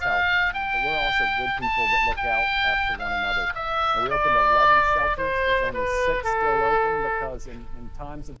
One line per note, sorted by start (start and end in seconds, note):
0.00 0.53 F5
0.53 1.61 G5
1.61 2.15 A5
2.16 2.98 G5
2.99 3.53 F5
3.55 4.09 E5
4.09 5.17 D5
5.17 5.71 C5
5.73 6.23 B4
6.23 7.32 A4